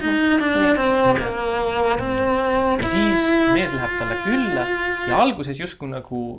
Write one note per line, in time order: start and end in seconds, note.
0.00 0.40 D#4
0.40 0.76 D4
0.76 1.16 C4
1.19 1.98 A#3
1.98 2.78 C4
2.82 3.58 E4
3.58 5.18 F4